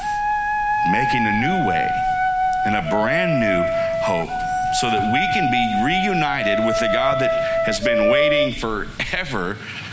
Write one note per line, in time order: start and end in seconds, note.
0.00 1.40 G#5
1.40 2.81 F#5
2.84 4.25 E5
4.26 6.37 F#5
6.37 7.78 E5
7.81 8.51 D5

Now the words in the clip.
making a new way and a brand new hope so that we can be reunited with the God that has been waiting forever